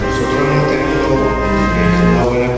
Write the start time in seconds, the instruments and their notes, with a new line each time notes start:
0.00 cello C4 D#4, trumpet G4, flute C5
0.84 cello A#3
1.14 cello G#3, trumpet C5, flute D#5
1.40 cello G3
1.69 cello F3 G#4
2.15 flute F5